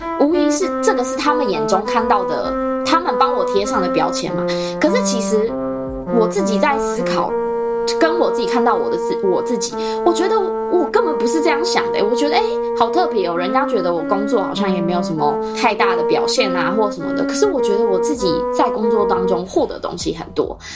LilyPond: \new Staff \with { instrumentName = "bassoon" } { \time 4/4 \tempo 4 = 99 e'8 d'8 c'4 b8 a8 b4 | c'4 b4 c'4 f4 | g4 c4 f8 g8 a8 f8 | ais1 |
a2 ais2~ | ais2 c'4 cis'4 | g4 a4 ais4 c'4 | cis'4 ais4 b4 ais4 | }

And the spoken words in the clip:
无疑是这个是他们眼中看到的，他们帮我贴上的标签嘛。可是其实我自己在思考。跟我自己看到我的自我自己，我觉得我根本不是这样想的。我觉得哎，好特别哦，人家觉得我工作好像也没有什么太大的表现啊，或什么的。可是我觉得我自己在工作当中获得东西很多，